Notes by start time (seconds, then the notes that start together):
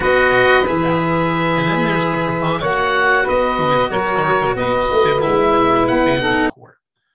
0.00 B3 F#4 B4 D#5
0.66 E3 G#4 E5
2.59 A#3 F#4 C#5 F#5
3.23 B3 B4 D#5
3.90 F#3 A#4 C#5
4.55 B3 B4 D#5
4.91 A3
5.20 G#3 E4 E5
5.87 B3 F#5
6.19 D#4 A4